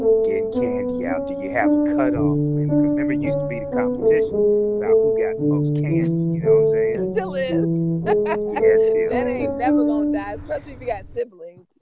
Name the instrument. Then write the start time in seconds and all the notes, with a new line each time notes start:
tuba
0.00 A3
0.54 B3
1.07 C#4
1.61 D4
2.15 D3
2.68 D4
3.23 C#4
3.71 B3
4.01 A3
4.31 G#3
4.84 A3
5.38 D3
5.88 E3
6.43 A3
6.95 F#3
7.49 E3
8.05 G#3
8.59 A3
9.11 B3
9.39 C#4
9.64 D4